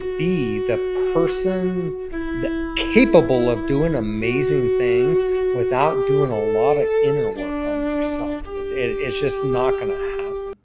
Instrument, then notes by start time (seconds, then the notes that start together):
viola
0.00 F#4
2.11 E4
4.20 F#4
5.77 G4
6.31 A4
7.35 D4
8.45 G4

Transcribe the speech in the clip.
be the person that capable of doing amazing things without doing a lot of inner work on yourself. It, it, it's just not going to happen.